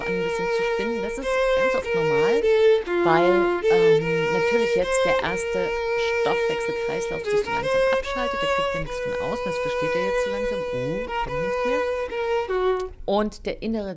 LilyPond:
\new Staff \with { instrumentName = "violin" } { \time 4/4 \tempo 4 = 149 ais'2. c''4~ | c''8 ais'4. a'4 f'4~ | f'4 a'4 ais'2 | c''4 ais'2.~ |
ais'2 gis'8 ais'8 c''4 | cis''2 b'2~ | b'2.~ b'8 ais'8 | b'2 ais'4 fis'4 | }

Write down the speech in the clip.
an, ein bisschen zu spinnen. Das ist ganz oft normal, weil ähm, natürlich jetzt der erste Stoffwechselkreislauf sich so langsam abschaltet. Der kriegt ja nichts von außen, das versteht er jetzt so langsam. Uh, kommt nichts mehr. Und der innere,